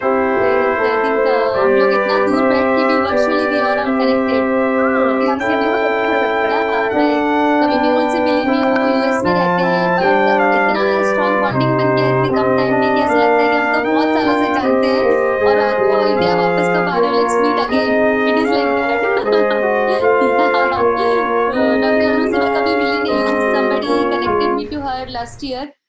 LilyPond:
<<
  \new Staff \with { instrumentName = "trumpet" } { \time 4/4 \tempo 4 = 78 c''2 d''4 e''4 | d''4 e''2 g''4~ | g''4 fis''4 g''2 | a''4 g''8 f''8 d''4 c''4 |
dis''4 f''4 g''4 dis''4~ | dis''4 f''4 cis''4 dis''4 | f''4 dis''4 f''4 cis''4 | dis''4 f''4 dis''4 cis''4 | }
  \new Staff \with { instrumentName = "horn" } { \time 4/4 g'4 a'8 c''4 b'8 c''4 | d''4 c''2 a'4~ | a'2 b'4 c''4~ | c''2 b'4 g'4~ |
g'4 ais'2 c''4~ | c''2 ais'4 gis'4~ | gis'8 ais'8 c''2 ais'4 | gis'2~ gis'8 fis'8 f'4 | }
  \new Staff \with { instrumentName = "trombone" } { \time 4/4 e'2 g'2~ | g'2. e'4~ | e'4 d'2 e'4 | f'8 e'8 d'4 g'8 f'8 dis'4 |
c'8 d'4. dis'8 f'8 g'4 | gis'2 f'4 dis'4 | cis'8. g'16 gis'8 fis'8 f'2 | dis'4 cis'4 c'4 cis'8 f'8 | }
  \new Staff \with { instrumentName = "tuba" } { \time 4/4 c'8 b8 a4 g4 c'4 | b4 c'2 cis'4~ | cis'4 d'4 b4 c'4 | f4 g2 c4 |
c'4 ais4 dis'8 d'8 c'8 ais8 | gis8 g8 f4 ais4 c'4 | cis'4 gis4 a4 ais4 | c'4 cis'4 gis4 ais8 gis8 | }
>>